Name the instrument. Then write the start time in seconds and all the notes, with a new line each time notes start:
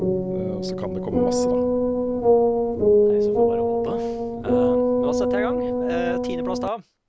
tuba
0.00 F#3
1.13 B3
2.22 A#3
2.79 G#3
3.34 A#3
4.47 B3